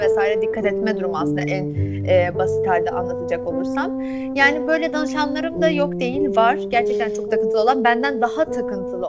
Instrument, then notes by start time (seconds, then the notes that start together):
tuba
0.00 A3
0.60 G3
1.17 D3
1.74 G2
2.33 A3
2.90 B3
3.50 C4
4.41 B3
4.92 C4
5.54 F3
6.13 G3
6.73 G#3
7.27 A3
8.46 B3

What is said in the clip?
vesaire dikkat etme durumu aslında en e, basit halde anlatacak olursam. Yani böyle danışanlarım da yok değil var. Gerçekten çok takıntılı olan, benden daha takıntılı